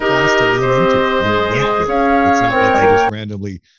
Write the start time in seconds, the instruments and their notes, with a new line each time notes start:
0.00 bassoon D#4, clarinet G4, oboe A#4, flute D#5
0.61 bassoon C4, oboe C5
1.23 bassoon G#3, clarinet G#4
1.86 bassoon C#4, oboe C#5, flute F5
2.50 bassoon C4, clarinet A#4, flute G5
2.80 bassoon A#3